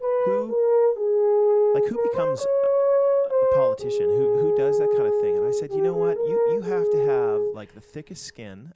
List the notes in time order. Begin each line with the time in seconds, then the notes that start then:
0.00 B4
0.48 A#4
0.96 G#4
1.94 A#4
2.13 C5
2.38 C#5
3.29 C5
3.79 G#4
5.69 G4
5.92 G#4
6.15 A#4
6.62 G#4